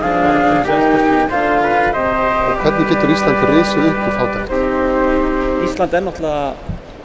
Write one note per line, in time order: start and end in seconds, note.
0.00 0.64 F3
0.00 0.64 D4
0.00 0.64 G#4
0.00 0.65 F5
0.64 1.28 D#3
0.64 1.28 D#4
0.64 1.27 G4
0.64 1.30 G5
1.29 1.94 D3
1.29 1.92 F4
1.29 1.61 C5
1.29 1.92 F5
1.62 1.92 B4
1.92 2.58 C3
1.92 4.47 G4
1.92 2.56 C5
1.92 2.54 D#5
2.54 4.49 G3
2.54 4.49 B4
2.54 4.46 D5
4.47 5.76 C4
4.47 5.75 D#4
4.47 5.78 G4
4.47 5.75 C5